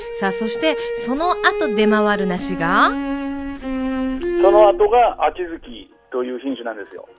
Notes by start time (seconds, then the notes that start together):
0.00 A#4
1.17 G#4
2.38 C#4
3.61 C4
4.21 F4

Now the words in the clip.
さあ、そしてその後出回る梨が？その後が秋月という品種なんですよ。